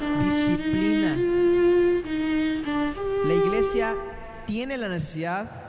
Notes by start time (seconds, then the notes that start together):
0.00 D4
0.59 D#4
1.15 F4
2.04 D#4
2.64 D4
2.95 G4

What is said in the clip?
disciplina la iglesia tiene la necesidad,